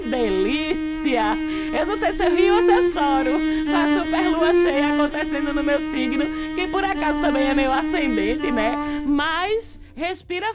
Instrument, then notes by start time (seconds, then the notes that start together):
viola
0.00 D#4
2.19 F4
2.93 D#4
3.66 D4
4.01 D#4
4.38 F4
4.73 D4
5.11 D#4
6.94 D4
7.67 D#4
8.38 D4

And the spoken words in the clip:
delícia! Eu não sei se eu rio ou se eu choro com a super lua cheia acontecendo no meu signo, que por acaso também é meio ascendente, né? Mas respira